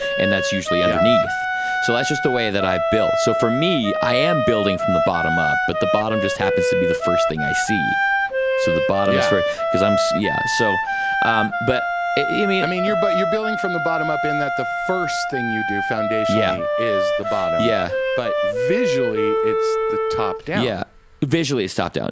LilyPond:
\new Staff \with { instrumentName = "clarinet" } { \time 4/4 \tempo 4 = 94 cis''4 dis''8 e''8 fis''2 | e''2 dis''4. e''8 | fis''4 dis''8 cis''8 b'4 e''8 fis''8 | g''4 c''4 d''4 e''4 |
a''4 g''4 f''2 | e''4 f''2. | g''4 e''4 d''4 e''4 | c''8 d''8 b'4 a'2 | }